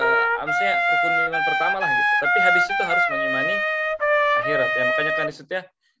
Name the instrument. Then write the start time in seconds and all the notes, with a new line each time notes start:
trumpet
0.00 A#4
0.46 F5
1.32 G5
1.79 G#5
2.23 F5
2.68 G5
2.89 F5
3.09 D#5
4.00 D5
4.42 D#5